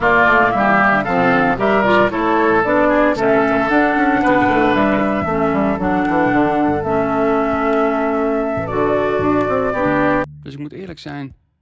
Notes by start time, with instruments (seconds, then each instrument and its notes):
0.00 bassoon A#3, clarinet A#3, oboe F4, flute D5
0.25 bassoon A3
0.51 bassoon G3, flute E5
0.57 oboe G4
1.04 bassoon F3, clarinet C4, oboe A4, flute F5
1.57 bassoon G3, clarinet G4, oboe A#4, flute E5
1.83 clarinet F4, flute D5
2.09 bassoon A3, clarinet E4, oboe A4, flute C#5
2.63 bassoon B3, clarinet D4, flute D5
2.88 oboe G#4
3.15 bassoon A3, clarinet C#4, oboe A4, flute E5
3.68 clarinet D4, bassoon D4, flute F#5
3.96 bassoon C#4
4.21 bassoon B3, oboe B4
4.48 bassoon A3
4.73 bassoon G3, flute E5
5.25 bassoon A3, clarinet C#4, oboe A4
5.52 bassoon G3
5.78 bassoon F#3, clarinet D4, flute F#5
6.09 bassoon E3
6.31 bassoon D3
6.83 bassoon A3, clarinet C#4, flute E5
8.66 bassoon D3, clarinet F#4, flute D5
9.20 bassoon D4
9.48 bassoon C4
9.72 bassoon B3, clarinet D4, oboe G4